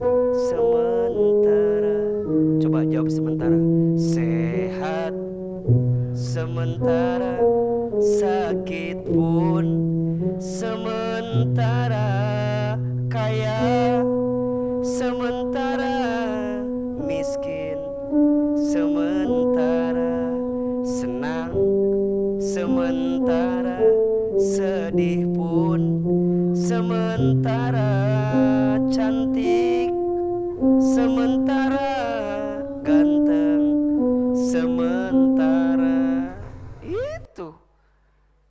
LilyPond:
\new Staff \with { instrumentName = "tuba" } { \time 4/4 \tempo 4 = 53 b8 ais8 gis4 dis4 e4 | fis4 b,4 b8 ais8 gis8 fis8 | e4 fis4 b,2 | b2. cis'4 |
d'4 b2 g4 | c'8 b8 a8 g8 f8 e8 f4 | c4 c'4 f'4 c'4 | cis'4 d'4 b4 c'4 | }